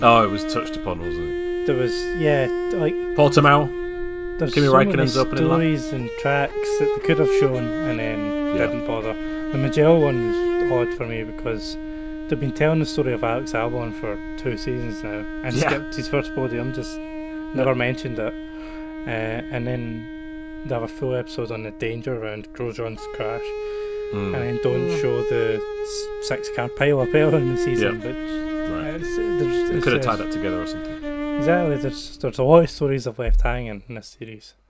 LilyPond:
\new Staff \with { instrumentName = "viola" } { \time 4/4 \tempo 4 = 60 dis'4 f'2.~ | f'4 dis'4 ais'8 gis'8 g'8 dis'8 | d'4 dis'4 f'4 dis'4~ | dis'1~ |
dis'1~ | dis'2. gis'4~ | gis'2. f'4 | dis'4 f'4 dis'4 d'4 | }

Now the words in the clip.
Oh, it was touched upon, wasn't it? There was, yeah, like Portimao. There's Kimi so many Raikkonen's opening lap. stories and tracks that they could have shown and then Yeah. didn't bother. The Mugello one was odd for me because they've been telling the story of Alex Albon for two seasons now and Yeah. skipped his first podium, just never mentioned it. Uh, and then they have a full episode on the danger around Grosjean's crash, Mm, and then don't Mm. show the s- six car pile up earlier in the season, which right. it's, there's, They it's could have tied that together or something. Exactly. There's there's a lot of stories I've left hanging in this series.